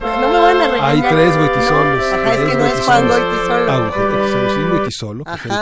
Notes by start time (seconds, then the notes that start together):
0.00 A3 A4 C5 F5
0.95 B3
1.01 G4 D5
1.96 C4 E5
2.46 C5
2.92 F3 A4 D5
3.91 G3 G4 B4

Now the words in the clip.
no me van a regañar. Hay tres No, Goitisolos. ajá, es tres que no es Juan. Goitisolo. Ah, José Agustín Goitisolo, que es Ajá.